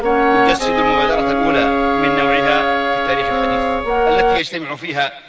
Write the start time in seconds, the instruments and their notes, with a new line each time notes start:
0.00 bassoon A#3, clarinet C#4, oboe C#5, flute F#5
0.58 bassoon C4, clarinet G#4, oboe D#5, flute G#5
1.11 bassoon C#4, oboe C#5, flute F5
3.28 bassoon C4
3.84 bassoon A#3, clarinet A#4, flute F#5